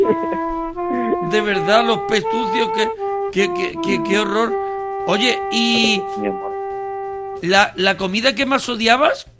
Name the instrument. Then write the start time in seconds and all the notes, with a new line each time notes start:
saxophone
0.01 E4
0.72 F4
1.49 G4
2.20 A4
2.95 G4
3.33 F4
3.70 E4
4.44 G4